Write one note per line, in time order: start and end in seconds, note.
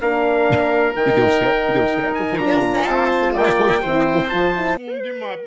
0.00 0.95 A#3
0.00 0.96 D4
0.00 2.87 A#4
0.00 0.95 F5
0.95 1.90 D#3
0.95 2.38 D#4
0.95 2.14 G5
1.90 2.38 D#4
2.14 2.38 G#5
2.38 2.86 D4
2.38 3.81 F4
2.38 2.84 A#5
2.84 3.35 C4
2.84 3.33 C5
2.84 3.32 A5
3.33 3.83 A#3
3.33 3.81 D5
3.33 4.29 G5
3.81 4.33 C4
3.81 4.30 E4
3.81 4.77 C5
4.29 4.77 F3
4.29 4.55 F4
4.29 4.77 A5
4.55 4.77 E4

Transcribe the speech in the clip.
E deu certo? E deu certo ou foi Deu fumo? Graças a Ah, Deus. foi fumo. Fumo demais.